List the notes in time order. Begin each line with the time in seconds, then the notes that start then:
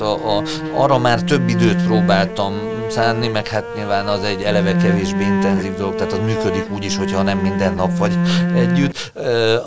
0.00 D#3
1.14 F3
2.27 A3
3.34 A#3
4.45 F3
5.01 G3
5.62 A3
6.66 G3
7.78 F3